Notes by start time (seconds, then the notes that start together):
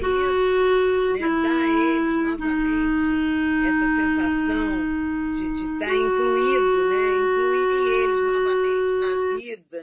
0.01 F#4
1.19 E4
2.37 D#4
5.86 F#4